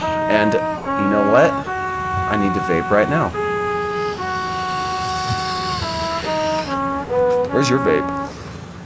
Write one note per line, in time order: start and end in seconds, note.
0.00 0.81 D#4
0.84 1.66 C#4
1.66 3.32 F#4
3.33 4.16 G#4
4.17 5.81 F#4
5.81 6.23 E4
6.25 6.66 D#4
6.66 7.07 C#4
7.08 7.47 B3
7.47 8.31 C#4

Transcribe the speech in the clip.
and you know what? I need to vape right now. Where's your vape?